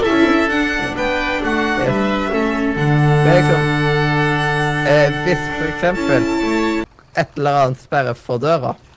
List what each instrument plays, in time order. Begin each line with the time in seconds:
0.00 viola E4, oboe A4, violin E5
0.07 double bass C#4
0.48 double bass D4, viola D4, violin F#5
0.95 double bass B3, oboe B4, violin G5
1.42 double bass A3, oboe F#4, violin F#5
1.84 double bass G3, oboe B4, violin E5
2.30 double bass A3, viola C#4, oboe A4
2.75 double bass D3, viola D4, violin F#5
5.50 double bass D4
5.93 double bass C#4, viola E4, violin A5
6.38 double bass A3, oboe C#5